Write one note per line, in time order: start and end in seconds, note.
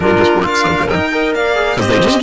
0.00 0.42 A#3
0.00 0.43 D4
0.00 0.44 F4
0.00 0.44 A#4
0.43 0.89 D4
0.43 0.87 F4
0.43 1.10 A#4
0.43 0.89 F5
0.89 1.11 D#4
0.89 1.34 D#4
0.89 1.33 G5
1.11 1.55 A#4
1.11 1.35 D#5
1.34 1.77 A#3
1.34 1.77 D5
1.34 1.78 F5
1.55 1.77 G#4
1.77 2.21 C4
1.77 2.21 G4
1.77 2.21 C5
1.77 2.21 D#5